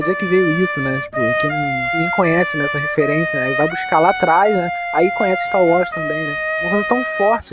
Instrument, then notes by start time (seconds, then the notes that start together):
trumpet
0.00 D5
1.12 D#5
1.49 F5
2.22 D5
2.99 D#5
3.69 F#5
4.44 F5
5.91 D#5